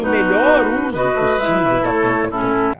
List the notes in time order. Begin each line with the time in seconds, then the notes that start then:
0.00 B2 D#4 F#4 B4
0.91 B3 F#4 B4 D#5
1.14 A3
1.37 G#3 E4 E5
1.63 E3
1.82 A3 A4 C#5
2.29 A2 C#4 E4 A4